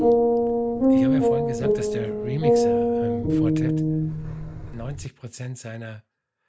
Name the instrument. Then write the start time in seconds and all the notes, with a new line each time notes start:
tuba
0.00 A#3
0.80 C4
1.20 A#3
1.61 G#3
2.41 A#3
3.24 D#3